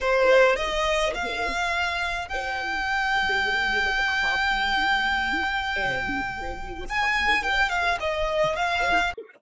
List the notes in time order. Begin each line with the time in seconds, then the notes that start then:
0.01 C5
0.56 D#5
1.14 F5
2.28 G5
6.89 G#5
7.43 G5
7.69 F5
7.99 D#5
8.56 F5